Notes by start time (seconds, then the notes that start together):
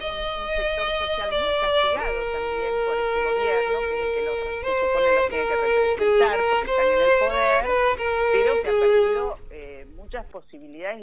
0.00 D#5
1.31 D5
1.99 A#4
4.63 C5
5.30 A#4
5.98 G#4
6.31 A#4
6.66 C5
7.29 C#5
7.63 B4
7.97 A#4
8.65 G#4